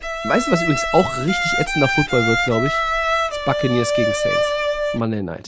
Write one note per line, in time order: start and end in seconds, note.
0.02 1.27 E5
1.27 1.66 F5
1.66 2.08 G5
2.08 2.50 F5
2.50 3.31 E5
3.31 4.97 D5